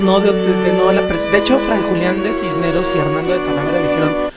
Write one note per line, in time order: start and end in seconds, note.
0.00 1.11 F#3
0.00 1.07 F#4
0.00 1.08 A4
0.00 2.14 D5
1.09 2.17 G#3
1.09 3.25 E4
1.09 2.16 B4
2.16 3.23 A#3
2.16 4.29 F#4
2.16 3.23 C#5
3.23 4.29 B3
3.23 4.29 D4
3.23 4.29 D5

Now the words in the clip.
no de, no la De hecho, Fray Julián de Cisneros y Hernando de Talavera dijeron,